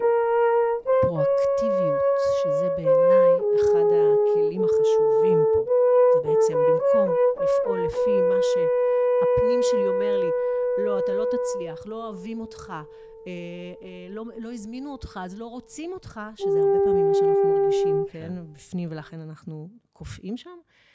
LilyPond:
\new Staff \with { instrumentName = "horn" } { \time 4/4 \tempo 4 = 106 ais'4. c''8 cis''2~ | cis''4 c''4 gis'2 | a'2 b'4 a'8 b'8 | cis''8 b'8 cis''8 ais'8 b'2~ |
b'1~ | b'4 a'2.~ | a'1~ | a'4 g'2. | }